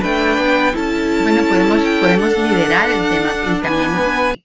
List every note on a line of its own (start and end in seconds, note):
0.00 0.37 A3
0.00 0.73 D4
0.00 0.72 B4
0.00 0.75 G5
0.37 0.73 B3
0.73 2.18 C#4
0.73 2.16 E4
0.73 3.61 A4
0.73 1.84 A5
1.84 2.18 G5
2.16 4.33 D4
2.16 3.62 D4
2.16 3.63 F#5
3.61 4.35 B3
3.61 4.33 B4
3.61 4.35 G#5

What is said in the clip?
Bueno, podemos, podemos liderar el tema y también